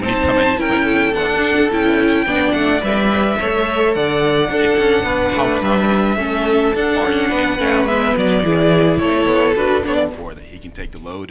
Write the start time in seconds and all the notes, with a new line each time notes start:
0.00 C4 D#4 C5 A5
0.57 C#4 E4 A#4 G5
0.85 A4
1.13 D4 F#5
1.71 C#4 E4 G5
2.25 B3 D4 D5
2.52 A3 F#5
2.80 G3 B4 E5
3.36 A3 A4 C#5
3.94 D3 D5 F#5
4.49 D4 A4
4.78 C#4
5.02 B3 B4
5.35 A3
5.61 G3 E5
6.16 A3 C#4 A4
6.75 D4 F#5
7.04 C#4
7.29 B3 B4
7.58 A3 C#4
7.84 G#3 B3 E5
8.16 F#3 D5
8.43 E3 E4 G#4
8.99 A3 A4 C#5
9.26 B3
9.55 D4 F#4 B4
9.82 B3 D4 C#5
9.94 D5